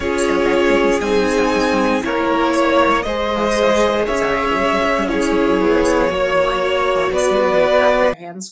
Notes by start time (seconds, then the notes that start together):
0.00 C#4 F4 G#4 C#5
1.00 C4 D#4 G#5
2.01 A#3 E4 A#4 C#5
2.53 C#5
3.02 G#3 G#4 C5 D#5
4.05 C#4 C#5 E5
5.08 E4 G#4 C#5
5.61 B3
6.08 A#3 F#4 C#5
7.11 B3 B4 D5